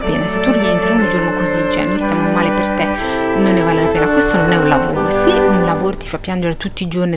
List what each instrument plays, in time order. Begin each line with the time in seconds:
0.00 bassoon F#3, cello A3, oboe A4, violin D5
1.00 cello D4, violin C5
1.98 bassoon G3, oboe G4, violin B4
2.96 bassoon C3, cello E4, violin A4
3.94 bassoon D3, cello D4, oboe F#4
4.46 cello C4
4.90 bassoon G2, cello B3, oboe D4, violin G4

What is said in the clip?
pena, se tu rientri un giorno così, cioè noi stiamo male per te, non ne vale la pena, questo non è un lavoro, se un lavoro ti fa piangere tutti i giorni,